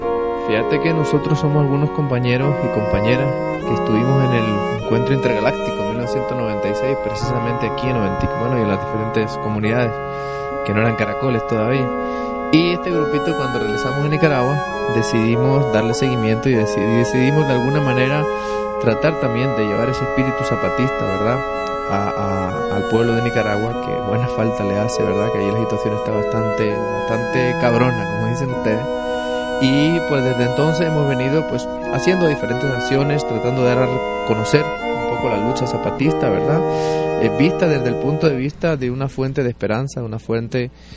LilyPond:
<<
  \new Staff \with { instrumentName = "violin" } { \time 4/4 \tempo 4 = 50 ais'2 c''4 cis''4 | dis''4 c''4 cis''2 | f''2~ f''8. fis''4 gis''16~ | gis''8. fis''4 gis''2 e''16~ |
e''2~ e''8. fis''4 dis''16~ | dis''4.~ dis''16 e''8 gis''4. fis''16~ | fis''2~ fis''8 gis''8 fis''8 f''8~ | f''2 dis''2 | }
  \new Staff \with { instrumentName = "saxophone" } { \time 4/4 f'4 fis'2 gis'4 | ais'4 gis'2. | cis''1~ | cis''4.~ cis''16 c''8 ais'8 c''4 cis''16~ |
cis''2.~ cis''8. b'16~ | b'1~ | b'2~ b'8 f'8 fis'4 | b'4 ais'8 gis'8 g'2 | }
  \new Staff \with { instrumentName = "trombone" } { \time 4/4 cis'2 dis'4 gis4 | dis'2 f'2 | gis'2~ gis'8. cis'4 fis'16~ | fis'16 e'8 dis'8 cis'8 dis'4 gis'4~ gis'16~ |
gis'2~ gis'8. fis'4~ fis'16~ | fis'4.~ fis'16 e'2 dis'16~ | dis'1~ | dis'4 d'4 ais2 | }
  \new Staff \with { instrumentName = "tuba" } { \time 4/4 ais8 gis8 fis4 f8 dis8 f4 | g4 gis4 cis2~ | cis8. cis'4 b4 a8 gis8 fis16~ | fis16 gis8 a4 gis2 cis'16~ |
cis'2~ cis'8. ais4 b16~ | b8. a4 gis8 fis8 e4 b16~ | b2.~ b8 ais8 | gis4 ais4 dis2 | }
>>